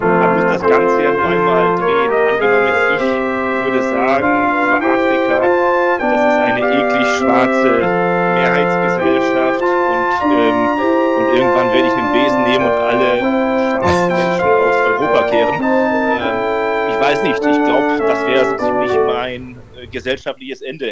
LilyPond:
<<
  \new Staff \with { instrumentName = "trumpet" } { \time 4/4 \tempo 4 = 100 f'4 c''2 cis''8 dis''8 | f''4 e''2 f''4 | g''4 a''4 g''4 f''4 | e''4 f''2 g''4 |
a''4 ais''2 a''4~ | a''4 g''2 a''8 g''8 | f''4 g''8 ais''8 a''4 g''4~ | g''4 fis''4 e''4 d''4 | }
  \new Staff \with { instrumentName = "horn" } { \time 4/4 c'4 f'4 a'4 ais'4 | c''2.~ c''8 b'8 | c''2 d''2 | c''1~ |
c''4 d''4 c''2 | d''2 c''2~ | c''4 d''4 c''8 ais'8 a'4~ | a'2~ a'8 g'8 fis'4 | }
  \new Staff \with { instrumentName = "trombone" } { \time 4/4 a4 c'4 f'4. g'8 | gis'4 g'2 f'4 | g'4 f'4 d'4 g'4~ | g'4 a'2 g'4 |
f'2 g'4 f'4~ | f'2 e'4 f'8 e'8 | f'4. d'8 dis'4 e'4~ | e'4 d'4 cis'4 d'8 fis'8 | }
  \new Staff \with { instrumentName = "tuba" } { \time 4/4 f4 a4 f4 ais4 | gis8 ais8 c'2 d'4 | e'4 f'4 b2 | c'4 f2 e'4 |
f'4 d'4 e'4 f'8 e'8 | d'8 c'8 ais4 c'4 f4 | a4 ais4 c'4 cis'4~ | cis'4 d'4 a4 b8 a8 | }
>>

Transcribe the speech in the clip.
man muss das Ganze ja nur einmal drehen. Angenommen jetzt ich würde sagen über Afrika, das ist eine eklig schwarze Mehrheitsgesellschaft und, ähm, und irgendwann werde ich einen Besen nehmen und alle schwarzen Menschen aus Europa kehren. Ähm, ich weiß nicht, ich glaube, das wäre so ziemlich mein äh, gesellschaftliches Ende.